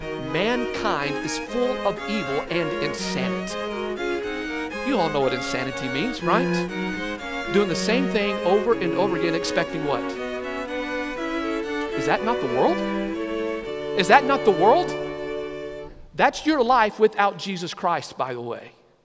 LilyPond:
<<
  \new Staff \with { instrumentName = "violin" } { \time 4/4 \tempo 4 = 121 dis''2 gis''4 dis''4 | f''4 cis''4 dis''2 | f''8 fis''4 gis''8 fis''8 f''4 fis''8~ | fis''8 gis''4 fis''4 f''4 dis''8~ |
dis''4. cis''2~ cis''8~ | cis''8 dis''8 e''8 fis''4 e''4 fis''8 | e''8 d''2 cis''4 d''8~ | d''1 | }
  \new Staff \with { instrumentName = "violin" } { \time 4/4 ais'8 b'8 ais'4 gis'8 ais'8 c''4 | cis''4 f'4 ais'8 cis''8 c''8 ais'8 | gis'4 ais'8 c''4 cis''4.~ | cis''8 b'4 ais'8 c''8 cis''4.~ |
cis''8 c''4 gis'2 fis'8~ | fis'4. b'4. a'4~ | a'8 b'2 a'4.~ | a'1 | }
  \new Staff \with { instrumentName = "viola" } { \time 4/4 fis'8 gis'8 fis'8 f'8 dis'4 gis'4~ | gis'4 ais'2 gis'8 fis'8 | f'8 dis'4 gis'2 cis'8 | dis'8 f'4 dis'4 cis'8 f'8 ais'8~ |
ais'8 gis'8 fis'8 e'4. dis'8 cis'8~ | cis'8 b8 cis'8 d'4 e'4 d'8 | e'8 fis'4 e'2 fis'8~ | fis'1 | }
  \new Staff \with { instrumentName = "cello" } { \time 4/4 dis4 dis'8 cis'8 c'8 ais8 gis4 | cis'8 c'8 ais8 gis8 fis4 gis4 | cis'8 c'8 ais8 gis4 cis'4 ais8~ | ais8 f4 fis8 gis8 ais8 gis8 fis8~ |
fis8 gis4 cis4 cis'8 b8 ais8~ | ais8 b2 cis'4 d'8 | cis'8 b8 a8 g4 a4 d8~ | d1 | }
>>